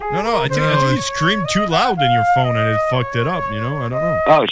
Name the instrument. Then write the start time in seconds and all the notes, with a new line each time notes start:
flute
0.00 G#4
0.23 A#4
0.49 C5
0.96 C#5
1.44 D#5
1.70 F#5
1.96 F5
2.44 D#5
2.92 C#5
3.91 D#5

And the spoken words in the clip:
No, no. I think, I think you it's- screamed too loud in your phone and it fucked it up. You know, I don't know. Oh,